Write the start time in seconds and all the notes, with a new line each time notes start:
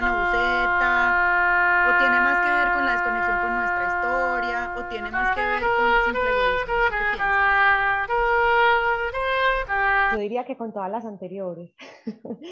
0.00 F4
5.12 F#4
5.36 G#4
5.61 A#4
6.13 B4
6.67 A#4
6.90 G#4
7.18 G4
8.08 A#4
9.12 C5
9.68 G4